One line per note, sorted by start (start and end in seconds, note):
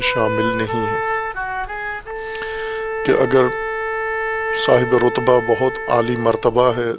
0.00 0.67 B4
0.67 1.34 A4
1.34 1.66 F#4
1.66 2.01 G#4
2.05 6.81 A4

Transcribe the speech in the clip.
شامل نہیں ہے کہ اگر صاحب رتبہ بہت عالی مرتبہ ہے،